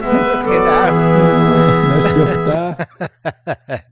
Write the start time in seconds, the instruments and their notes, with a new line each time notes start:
0.00 double bass G#3, saxophone B3, clarinet B4, oboe E5
0.44 double bass F#3, clarinet A4, oboe D5
0.84 double bass E3, clarinet G#4, oboe E5